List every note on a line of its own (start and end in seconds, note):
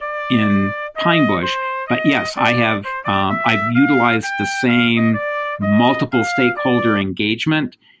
0.00 0.94 D5
0.95 1.42 D#5
1.42 1.87 C5
1.87 2.34 D#5
2.36 2.83 D5
2.84 3.03 C5
3.03 3.27 D5
3.28 3.74 E5
3.74 4.21 F5
4.21 4.67 G5
4.67 4.91 F5
4.96 5.13 D#5
5.13 5.60 D5
5.61 6.08 D#5
6.11 6.56 F5
6.56 7.02 D5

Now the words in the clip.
in Pine Bush. But yes, I have um, I've utilized the same multiple stakeholder engagement